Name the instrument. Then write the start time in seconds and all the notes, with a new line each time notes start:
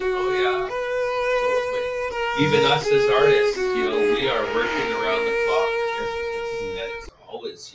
violin
0.00 F#4
0.69 B4
2.10 A#4
2.83 G#4
3.56 F#4
3.90 G#4
4.22 A#4